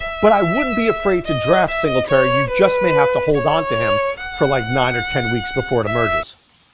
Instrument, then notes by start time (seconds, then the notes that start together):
violin
0.00 E5
1.24 D#5
1.68 E5
1.85 D#5
2.08 C#5
2.47 B4
3.34 C#5
4.16 F#5
5.86 E5